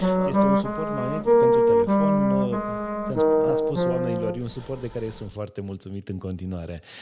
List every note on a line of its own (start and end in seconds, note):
0.00 0.31 F#3
0.32 0.62 G3
0.62 1.24 G#3
1.24 1.85 A#3
1.85 2.48 G3
2.51 3.13 G#3
3.13 3.74 D#3
3.74 4.36 F3